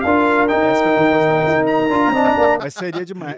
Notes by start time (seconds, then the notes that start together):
0.00 D4 A#4 F5
0.06 F4
0.48 D#4 G5
0.96 D#3
1.46 D#4
1.66 A#5
1.89 D4 F4
2.10 C4 D4 D#5
2.36 A#3 D5